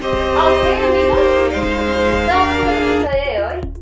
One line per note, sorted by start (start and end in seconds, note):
0.00 1.15 C4
0.00 0.76 G4
0.00 0.76 C5
0.00 0.79 D#5
0.76 2.30 D#4
0.76 1.52 G4
0.76 1.50 C5
1.15 1.53 A#3
1.50 2.31 G#3
1.50 2.29 C5
1.50 3.04 F5
2.29 3.07 A#3
2.29 3.07 D4
2.29 2.68 A#4
2.68 3.06 G#4